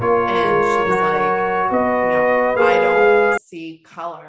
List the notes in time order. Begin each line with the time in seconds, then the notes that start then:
0.00 A#3 F4 A#4 C#5
0.42 G#3
0.86 F#3 F#4
1.69 B3 B4 D#5
2.55 A#3 G#4 F5
2.95 G#3